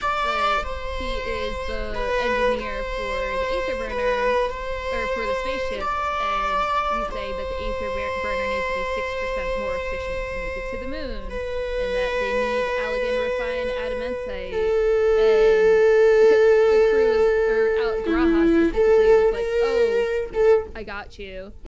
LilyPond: \new Staff \with { instrumentName = "viola" } { \time 4/4 \tempo 4 = 93 d''4 c''2 b'4 | c''2 b'4 c''4~ | c''4 d''2 c''4~ | c''1~ |
c''4. b'2~ b'8~ | b'2~ b'8 a'4.~ | a'1 | e'4 a'4 ais'4. a'8 | }